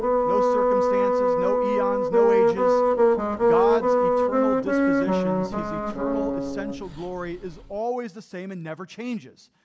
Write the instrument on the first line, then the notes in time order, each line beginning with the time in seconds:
bassoon
0.00 B3
2.11 A#3
2.55 B3
2.96 A#3
3.17 G#3
3.38 A#3
3.80 B3
4.30 C4
4.66 C#4
5.06 F#3
5.51 G#3
5.93 C#3